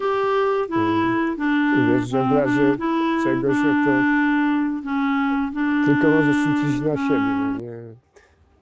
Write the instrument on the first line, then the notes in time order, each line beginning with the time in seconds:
clarinet
0.00 G4
0.68 E4
1.36 D4
2.10 C4
2.42 D4
2.77 E4
3.45 D4
4.82 C#4
5.52 D4
6.91 C#4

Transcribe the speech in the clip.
Mm. Wiesz, że w razie czegoś, no to tylko możesz liczyć na siebie, no nie?